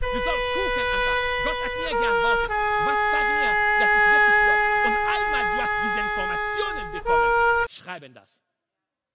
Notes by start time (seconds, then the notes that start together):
0.02 B4
1.91 A#4
2.48 G#4
7.05 A#4